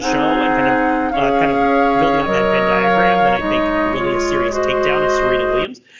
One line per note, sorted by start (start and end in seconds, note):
0.00 1.12 C4
0.00 1.14 D#4
0.00 1.12 G#4
0.00 1.10 F#5
1.10 2.25 C#4
1.10 2.27 G#4
1.10 4.52 C#5
1.10 2.23 F5
2.24 3.39 F#3
2.24 3.38 A#4
2.24 2.81 D#5
2.81 3.38 F5
3.38 5.65 G#3
3.38 3.95 D#4
3.38 3.96 D#5
3.96 4.50 F4
3.96 4.53 C#5
4.50 5.64 F#4
4.50 5.65 C5
4.50 5.65 D#5